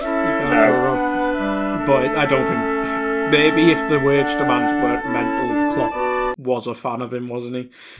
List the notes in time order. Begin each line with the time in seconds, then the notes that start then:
0.00 C#4 E4 A4 E5
0.45 D4 F#5
0.91 B3 B4
1.33 G3 E5
1.78 A3 A4
2.24 C#4
4.11 D4 F#5
5.01 C#4 E4 A5
5.46 D4
5.68 E4
5.90 B3 F#4 D5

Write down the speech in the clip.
You can't no. go wrong. But I don't think maybe if the wage demands weren't mental, Klopp was a fan of him, wasn't he?